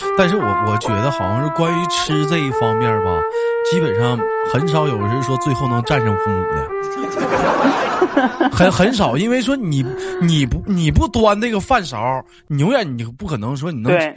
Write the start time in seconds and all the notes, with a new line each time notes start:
0.01 G4
0.40 F4
0.86 E4
1.65 F4
2.10 G4
2.50 A4
3.31 A#4
4.17 A4
4.58 G4
4.99 F4
5.83 A4
6.69 G4
7.49 F4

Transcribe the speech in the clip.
但是我我觉得好像是关于吃这一方面吧，基本上很少有人说最后能战胜父母的，很很少，因为说你你不你不端那个饭勺，你永远你不可能说你能